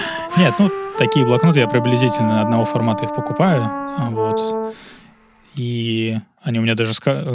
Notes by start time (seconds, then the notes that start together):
0.00 E4
0.29 F4
0.64 G4
0.94 A4
1.54 D4
3.47 C#4
4.11 A3